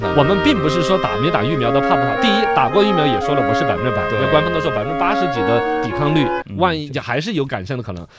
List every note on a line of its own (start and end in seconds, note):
0.00 0.53 D#4
0.00 1.07 G4
0.00 0.54 A#4
0.00 1.61 D#5
0.53 1.06 C4
0.53 1.61 C5
1.07 1.60 G#3
1.07 2.13 G#4
1.60 2.14 C#4
1.60 2.66 C#5
1.60 2.16 F5
2.13 2.41 C4
2.13 2.67 A#4
2.13 2.69 G5
2.43 2.68 A#3
2.66 3.22 C4
2.66 5.32 G#4
2.66 3.19 D#5
2.66 2.95 G#5
2.95 3.20 G5
3.20 3.73 C#4
3.20 3.76 C#5
3.20 3.74 F5
3.73 4.80 G#3
3.73 4.80 C5
3.73 4.83 D#5
4.80 5.33 C#4
4.80 6.14 C#5
4.80 5.33 F5
5.32 5.87 A#3
5.32 5.58 C#4
5.32 5.87 F#5
5.60 5.87 D#4
5.87 6.42 C#3
5.87 6.40 F4
5.87 6.42 G#5
6.16 6.42 B4